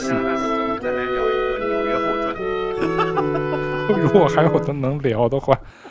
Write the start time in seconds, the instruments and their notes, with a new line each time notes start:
0.00 tuba C4, horn E4, clarinet G4, oboe E5
0.40 clarinet A4
0.79 tuba B3, horn F#4, clarinet B4, oboe D#5
1.18 tuba A3
1.56 tuba G#3, horn E4, oboe E5
2.34 tuba F#3, horn F#4, clarinet A4, oboe D#5
2.75 tuba E3, oboe C#5
3.13 tuba D3, oboe B4
3.91 tuba E3, horn E4, clarinet G#4
4.30 horn D4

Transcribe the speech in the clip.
到加拿大时候，咱们再来聊一个《纽约后传》。如果还有的能聊的话，